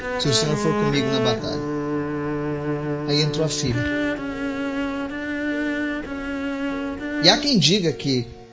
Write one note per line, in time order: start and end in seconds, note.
0.00 0.23 B3
0.23 0.47 A3
0.47 0.93 G#3
0.95 1.38 A3
1.38 3.70 D3
3.73 4.17 D4
4.17 5.09 C#4
5.09 6.02 D4
6.05 6.98 C#4
6.98 7.45 D4